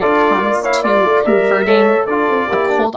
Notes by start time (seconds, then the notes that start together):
0.00 D4 F4 A4 D5
0.39 A#3 D5
0.61 E4 C#5 F5
0.81 F4 D5
1.03 A3
1.25 G3 A#4 E5
1.65 A3 A4 C#5
2.05 D4 F4 A4 D5
2.29 C4
2.46 A#3 E4 G4
2.68 D4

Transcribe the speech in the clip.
it comes to converting a cold